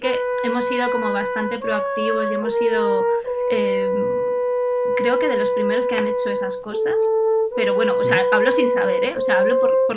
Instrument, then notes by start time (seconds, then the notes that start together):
horn
0.01 B4
1.60 C#5
2.42 A#4
3.24 B4
6.70 A4
7.51 B4
9.15 C5